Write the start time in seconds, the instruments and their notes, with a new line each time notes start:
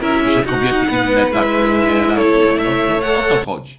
0.00 cello C#4, viola E4, violin A#4 E5
0.25 violin G#4
0.44 cello D#4, viola D#4, violin F#4 F#5
0.86 cello B3, violin B4
1.31 cello G#3, viola E4, violin E5
2.13 cello A3, violin A4 C#5
2.58 violin C#5 E5
3.01 viola A4, violin F#5